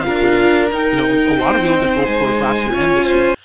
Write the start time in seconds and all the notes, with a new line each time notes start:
0.00 F4 A#4 F5
0.06 D4
0.71 D#4 G5
1.37 C4 C5
2.04 G#3 G#5
2.69 C#4 F4 C#5
3.04 C5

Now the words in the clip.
I'm including, you know, a lot of really good goal scorers last year and this year.